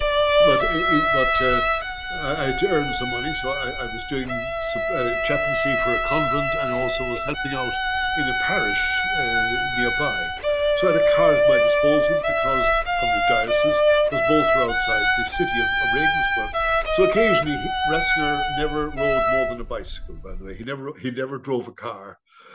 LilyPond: \new Staff \with { instrumentName = "violin" } { \time 4/4 \tempo 4 = 98 d''4 e''2 fis''4~ | fis''2. e''4~ | e''1 | fis''1~ |
fis''4 d''2. | e''4 f''4 d''4 e''4 | fis''4 g''2 e''8 dis''8 | e''8 fis''2~ fis''8 e''4 | }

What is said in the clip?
but it, but uh, I had to earn some money, so I, I was doing uh, chaplaincy for a convent and also was helping out in a parish uh, nearby. So I had a car at my disposal because from the diocese, because both were outside the city of, of Regensburg. So occasionally, Ratzinger never rode more than a bicycle. By the way, he never he never drove a car,